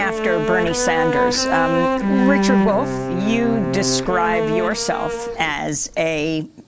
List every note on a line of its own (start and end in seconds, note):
0.00 0.67 A3
0.67 1.35 B3
1.36 2.01 C4
2.01 2.68 G3
2.70 4.05 C3
4.06 4.72 A3
4.72 5.39 A#3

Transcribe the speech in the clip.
after Bernie Sanders. Um, Richard Wolff, you describe yourself as a